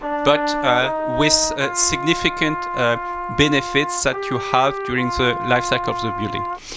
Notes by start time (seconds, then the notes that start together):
0.01 D4
0.83 D#4
1.60 F4
4.12 G4
4.95 F4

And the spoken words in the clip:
but uh, with uh, significant uh, benefits that you have during the life cycle of the building.